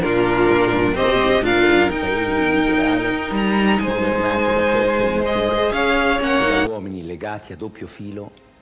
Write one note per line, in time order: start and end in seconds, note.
0.00 0.93 A#2
0.00 0.95 D4
0.00 0.94 F4
0.00 0.96 A#4
0.93 1.41 C4
0.93 1.43 G4
0.93 1.42 C5
0.93 1.44 D#5
1.41 1.89 D4
1.41 1.90 F4
1.41 3.82 A#4
1.41 1.90 F5
1.90 5.23 D#4
1.90 3.31 D#4
1.90 3.33 G5
3.31 3.78 G3
3.31 3.79 A#5
3.79 5.70 G#3
3.79 5.72 C5
3.79 5.21 G#5
5.25 6.19 G#4
5.25 5.72 D#5
5.72 6.19 C#4
5.72 6.67 C#5
5.72 6.19 F5
6.19 6.67 A#3
6.19 6.41 C#4
6.19 6.67 F#5
6.41 6.65 D#4